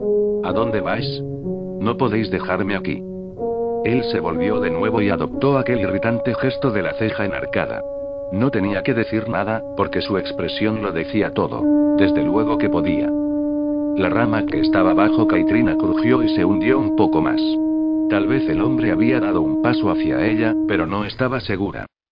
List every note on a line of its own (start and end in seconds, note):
0.00 0.48 G#3
0.50 0.97 C#4
0.97 1.43 C#3
1.43 3.36 F#3
3.39 4.34 A#3
4.34 5.30 B3
5.33 11.58 C#4
11.58 14.48 D4
14.52 20.81 D#4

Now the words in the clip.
¿A dónde vais? No podéis dejarme aquí. Él se volvió de nuevo y adoptó aquel irritante gesto de la ceja enarcada. No tenía que decir nada, porque su expresión lo decía todo. Desde luego que podía. La rama que estaba bajo Kaitrina crujió y se hundió un poco más. Tal vez el hombre había dado un paso hacia ella, pero no estaba segura.